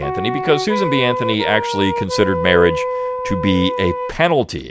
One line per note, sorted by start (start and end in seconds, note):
0.00 0.67 F#4
0.67 1.36 B4
1.37 2.06 A#4
2.07 4.13 B4